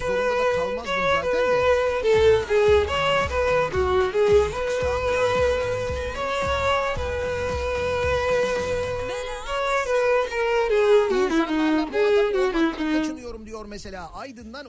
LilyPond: \new Staff \with { instrumentName = "violin" } { \time 4/4 \tempo 4 = 146 b'2 cis''4 b'4~ | b'4 a'4 gis'4 cis''4 | b'4 fis'4 gis'4 b'4~ | b'2. cis''4~ |
cis''4 b'2.~ | b'2. cis''4 | b'4 ais'4 gis'4 fis'8 e'8 | dis'4 gis'4 fis'8 e'8 dis'4 | }